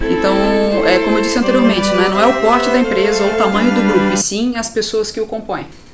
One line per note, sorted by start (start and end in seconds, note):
0.00 1.39 A3
0.00 0.69 C4
0.00 0.70 E4
0.00 0.70 A4
0.70 1.41 E4
0.70 1.39 A4
0.70 1.41 C5
1.39 2.10 G3
1.39 2.80 G4
1.39 1.74 C5
1.39 2.12 D5
1.77 2.12 B4
2.12 2.46 C4
2.12 3.52 C5
2.12 2.82 E5
2.46 2.81 B3
2.80 3.52 A3
2.80 3.51 A4
2.80 4.22 F5
3.52 4.22 G3
3.52 4.22 D4
3.52 4.22 B4